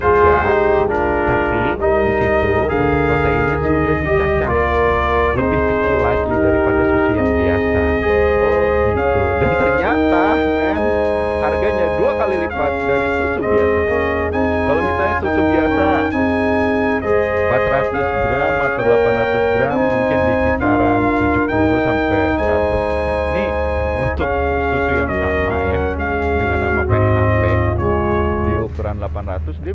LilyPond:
<<
  \new Staff \with { instrumentName = "trumpet" } { \time 4/4 \tempo 4 = 67 c''4 ais'4 dis''4 f''4 | dis''4 d''4 c''4 ais'4 | dis''2 f''4 g''4 | gis''2 f''4 dis''4 |
gis''4 g''4 gis''4 dis''4 | f''4 g''4 gis''4 f''4 | g''4 gis''2 f''4 | dis''8 f''16 fis''16 f''4 dis''4 cis''4 | }
  \new Staff \with { instrumentName = "horn" } { \time 4/4 gis'8 g'8 f'4 ais'2~ | ais'8 dis''8 ais'4 gis'4 g'4 | gis'4 c''4 cis''8 c''8 ais'4 | c''2 gis'2~ |
gis'4 ais'4 gis'4 c''4 | cis''2 c''4 ais'4~ | ais'4 c''2 gis'4 | ais'4 gis'8 fis'4 f'4. | }
  \new Staff \with { instrumentName = "trombone" } { \time 4/4 f'8 dis'8 d'4 dis'4 gis'4~ | gis'8 g'8 f'4 dis'2~ | dis'4 gis'2 dis'4~ | dis'2 cis'4 c'8 cis'8 |
dis'8 f'8 dis'8 cis'8 dis'4 gis'4~ | gis'4 ais'4 dis'4 f'4 | dis'2. cis'4~ | cis'2 c'4 gis4 | }
  \new Staff \with { instrumentName = "tuba" } { \time 4/4 gis2 g4 d4 | dis8 g8 ais4 c'8 cis'8 dis'4 | c'4 gis4 cis'4 dis'4 | gis2 cis'4 gis8 ais8 |
c'8 cis'8 dis'4 c'4 gis4 | cis'4 ais4 c'4 d'4 | dis'4 gis2 cis'4 | fis4 gis4 gis,4 cis4 | }
>>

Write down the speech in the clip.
juga. Tapi di situ untuk proteinnya sudah dicacah lebih kecil lagi daripada susu yang biasa. Oh gitu. Dan ternyata, men, harganya dua kali lipat dari susu biasa. Kalau misalnya susu biasa 400 gram atau 800 gram mungkin di kisaran 70 sampai 100 ini untuk susu yang sama ya dengan nama PHP di ukuran 800 dia